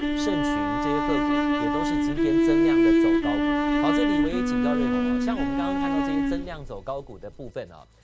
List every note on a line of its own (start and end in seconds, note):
0.00 2.14 D4
2.17 3.22 E4
3.22 4.29 D4
4.31 5.36 B3
5.36 6.43 C#4